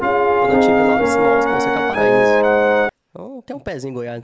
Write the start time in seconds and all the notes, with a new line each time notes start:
0.00 C#4 F4 G#4 F5
0.50 C4 D#4
0.97 A#3 C#4 A#4
1.45 F#5
1.93 G#3 D#4 C5 G#5
2.43 F#5